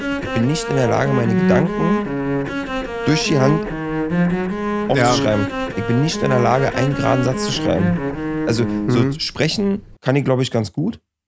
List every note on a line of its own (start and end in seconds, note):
0.00 0.20 C#4
0.25 0.43 C4
0.43 1.04 A#3
1.04 1.24 G#3
1.25 1.66 F#3
1.66 2.05 G#3
2.05 2.46 C#3
2.48 2.67 C#4
2.67 2.85 C4
2.85 3.25 A#3
3.25 3.65 G#3
3.70 4.10 D#3
4.10 4.30 F3
4.30 4.49 F#3
4.49 4.90 G#3
4.90 5.31 C#3
5.31 5.50 C#4
5.50 5.70 C4
5.71 6.11 A#3
6.12 6.52 G#3
6.52 6.72 A#3
6.72 6.91 C4
6.91 7.32 C#4
7.32 7.52 G#3
7.55 7.75 D#3
7.77 7.96 F3
7.96 8.13 C#3
8.13 8.54 D#3
8.55 8.96 G#2